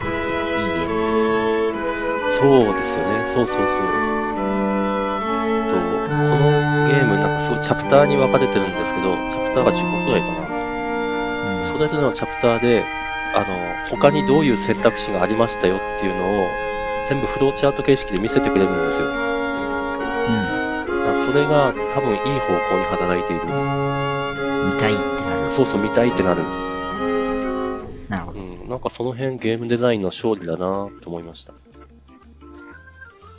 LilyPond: <<
  \new Staff \with { instrumentName = "oboe" } { \time 4/4 \tempo 4 = 69 e''4 cis''4 b'4 cis''4 | d''4 e''2 fis''4~ | fis''4 g''2 a''4 | f''2 g''2 |
ais''4 gis''2.~ | gis''4 f''2 fis''4 | f''4 dis''2 f''4~ | f''2 dis''2 | }
  \new Staff \with { instrumentName = "violin" } { \time 4/4 b'4 a'4 b'4 fis'4~ | fis'4 b'4 a'2~ | a'4 b'4 c''2 | ais'1~ |
ais'4 c''2.~ | c''4 gis'4 ais'2 | gis'8 ais'8 c''2 cis''4 | gis'4 ais'2 gis'8 fis'8 | }
  \new Staff \with { instrumentName = "saxophone" } { \time 4/4 e'2~ e'8 d'8 cis'4 | d'2 cis'4 d'4~ | d'2 dis'2 | d'2 dis'2~ |
dis'1~ | dis'4 cis'2~ cis'8 dis'8 | f'8 fis'8 gis'2. | cis'2. c'4 | }
  \new Staff \with { instrumentName = "double bass" } { \time 4/4 gis4 a4 gis4 ais4 | b8 a8 g4 a4 d4~ | d4 g4 c'4 f4 | ais2 dis'2 |
g4 gis2.~ | gis4 cis'8 b8 ais8 gis8 ais8 c'8 | cis'4 gis2 cis4 | cis'8 c'8 ais8 gis8 fis4 gis4 | }
>>